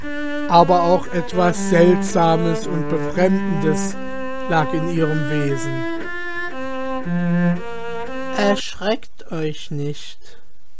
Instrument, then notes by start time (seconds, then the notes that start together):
cello
0.01 D4
0.51 C#4
1.06 B3
1.31 A3
1.55 G3
2.11 A3
2.62 D3
3.13 G3
3.92 C4
4.98 D4
5.48 E4
6.03 F4
6.51 C4
7.04 F3
7.56 A#3
8.07 C4